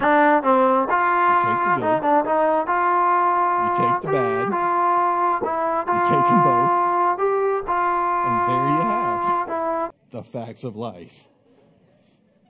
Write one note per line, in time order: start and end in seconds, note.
0.00 0.43 D4
0.43 0.88 C4
0.90 1.80 F4
1.81 2.02 D#4
2.02 2.24 D4
2.25 2.66 D#4
2.66 4.02 F4
4.07 4.51 G4
4.51 5.41 F4
5.44 5.86 E4
5.86 7.18 F4
7.18 7.63 G4
7.67 9.47 F4
9.47 9.90 E4